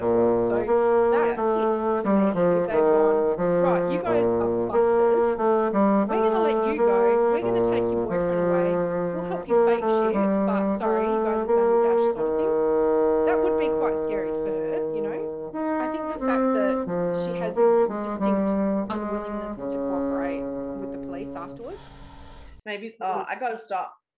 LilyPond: \new Staff \with { instrumentName = "bassoon" } { \time 4/4 \tempo 4 = 89 ais,4 ais4 a4 g8 f8 | dis4 f4 ais,4 ais4 | a8 g8 a4 ais4 ais,4 | f2 ais8 a8 g4 |
a4 ais4 dis2~ | dis2. dis'4 | c'4 f4 ais8 gis8 g4 | gis4 cis2. | }